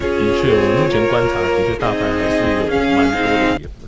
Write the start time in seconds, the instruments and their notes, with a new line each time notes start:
0.00 cello C#4, viola F4, violin G#4 C#5
0.47 cello C4
0.90 cello A#3, violin A#4
1.79 cello C4, viola D#4, violin G#4 D#5
2.67 cello C#4, viola C#4, violin F5
3.13 cello C4, viola D#4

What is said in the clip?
的确，我目前观察，的确大盘还是有蛮多的跌幅。